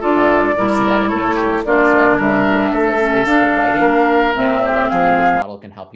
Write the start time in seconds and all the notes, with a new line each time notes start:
0.00 D4 F4 A4 D5
0.57 G3 E4 A#4
1.08 A3 A4 C#5
1.35 G4
1.65 A#3 D4 F4 D5
2.17 G3 A#4 E5
2.71 A3 A4
2.99 C#4
3.24 D4 F5
3.79 A#3 A#4
4.34 C4 E5
4.64 G4
4.89 F3 G#4 F5